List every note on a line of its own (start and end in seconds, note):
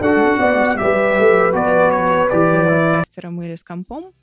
0.00 0.38 D4
0.00 0.78 F#4
0.00 0.38 A4
0.00 0.76 F#5
0.38 0.77 B3
0.38 0.76 D5
0.76 1.19 G3
0.76 1.52 G4
0.76 3.04 B4
0.76 1.52 E5
1.19 1.53 A3
1.52 2.29 B3
1.52 2.28 F#4
1.52 1.91 D5
1.91 2.28 C#5
2.29 3.04 E3
2.29 2.67 G4
2.29 3.04 D5
2.67 3.04 E4